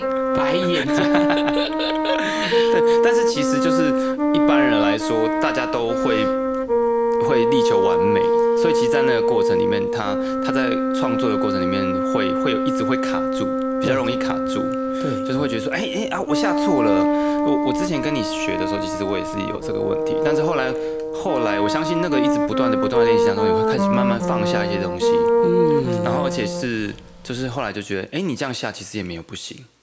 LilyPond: \new Staff \with { instrumentName = "bassoon" } { \time 4/4 \tempo 4 = 72 c'4 d'4 dis'4 ais4 | c'4 d'4 dis'4 c'4 | ais1 | c'1~ |
c'2.~ c'8 d'8~ | d'4. dis'2 dis8~ | dis4. dis'4 d'8 c'8 ais8 | a8 g8 f4 ais4 f4 | }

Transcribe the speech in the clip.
白眼这样。对，但是其实就是一般人来说，大家都会会力求完美，所以其实，在那个过程里面，他他在创作的过程里面会会有一直会卡住，比较容易卡住，对，就是会觉得说，哎、哎、啊，我下错了。我我之前跟你学的时候，其实我也是有这个问题，但是后来后来，我相信那个一直不断的不断的练习当中，你会开始慢慢放下一些东西，嗯，然后而且是就是后来就觉得，哎、你这样下其实也没有不行。